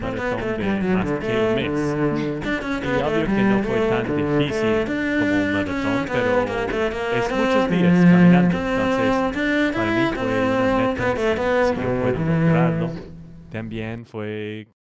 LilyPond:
\new Staff \with { instrumentName = "cello" } { \time 4/4 \tempo 4 = 148 c'8 b8 a8 g8 fis8 d8 a4 | d2 d'8 cis'8 b8 a8 | g4 a4 d4 a4 | d'2 cis'4 b4 |
ais8 a8 ais4 c'4 f4~ | f4 c'2 d'4 | e'4 c'2 b8 a8 | b4 b,4 e2 | }